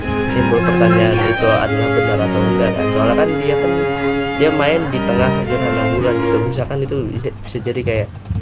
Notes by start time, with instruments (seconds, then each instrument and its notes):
0.00 cello G#3, viola C4, violin G#4 G#5
0.28 cello G3, violin A#4
0.54 cello F3, viola F4, violin C5
1.10 cello A#3, violin C#5 G5
1.36 cello C4, viola D#4, violin D#5
1.62 cello C#4, viola C#4, violin G#4 F5
2.17 cello F#3, violin A#4 D#5
2.74 cello G#3, viola C4, violin G#4
3.26 cello C#3, viola C#4, violin F5
4.37 cello C#4
4.90 cello G3, violin A#4 D#5
5.44 cello A3, viola C4, violin C5 F5
5.99 cello A#3, viola C#4, violin F4 A#4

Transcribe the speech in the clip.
timbul pertanyaan itu adalah benar atau enggak kan. Soalnya kan dia kan dia main di tengah gerhana bulan gitu. Misalkan itu bisa, bisa jadi kayak